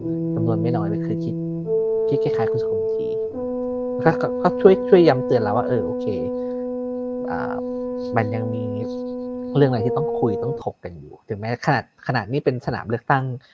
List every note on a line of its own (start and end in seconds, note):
0.00 1.64 E3
1.64 3.30 A3
3.33 9.77 B3
9.77 10.60 A#3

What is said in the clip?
จำนวนไม่น้อยเลยคือคิดคิดคล้ายๆคุณสกลทีก็ก็ช่วยช่วยย้ำเตือนเราว่าเออโอเคอ่ามันยังมีเรื่องอะไรที่ต้องคุยต้องถกกันอยู่ ถึงแม้ขนาดขนาดนี้เป็นสนามเลือกตั้ง